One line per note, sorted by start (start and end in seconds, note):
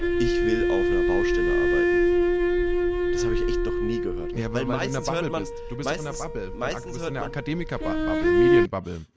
0.00 4.35 F4
4.35 7.81 A#4
7.81 8.23 D#4
8.23 8.66 F4